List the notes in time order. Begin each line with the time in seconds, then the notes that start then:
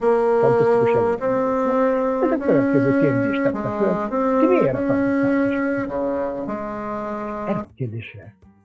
0.01 A#3
1.19 C4
2.39 C#4
3.53 G#3
4.09 C4
4.72 C#4
5.88 C#3
6.47 G#3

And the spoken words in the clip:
Fantasztikus előadóművész volt. Ez a következő kérdést tette föl, ti miért akartok táncosok? És erre a kérdésre